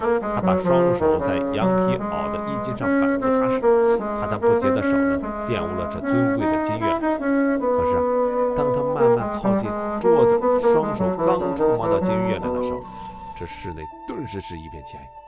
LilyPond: \new Staff \with { instrumentName = "bassoon" } { \time 4/4 \tempo 4 = 150 ais8 gis8 fis8 f4 dis8 cis4 | fis4 gis2 cis'4 | c'4 ais4 gis4 ais8 c'8 | cis'4 gis2 cis'4 |
dis'4 e'8 dis'8 cis'4 b4~ | b2~ b8 ais8 gis8 g8 | gis4 ais4 b8 ais8 gis8 fis8 | e8 cis8 dis8 e8 fis4 b,4 | }